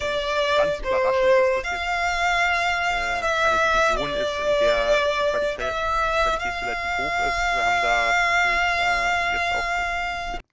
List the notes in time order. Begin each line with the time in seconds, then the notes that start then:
0.00 D5
0.83 C5
1.63 F5
3.22 E5
3.96 D5
5.60 E5
6.39 F5